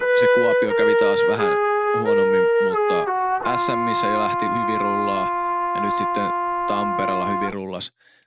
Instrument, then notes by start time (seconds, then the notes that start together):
trombone
0.00 B4
0.68 A#4
1.37 G#4
2.05 A#4
2.73 G#4
3.07 F#4
3.42 F4